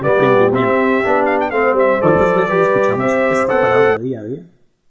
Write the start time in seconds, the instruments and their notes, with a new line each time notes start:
0.00 tuba G3, trombone B3, horn G4, trumpet D5
0.51 tuba C4, trombone C4, trumpet E5
1.03 tuba B3, trombone D4
1.25 trumpet F5
1.40 trumpet G5
1.50 tuba A3, trombone C4, horn C5, trumpet F5
1.73 tuba G3, trumpet E5
2.01 tuba F3, trombone A4, trumpet D5
2.47 tuba G3, trombone G4, horn B4
2.97 tuba C4, horn C5, trumpet E5
3.48 tuba B3, trombone A4, trumpet F#5
3.72 tuba A3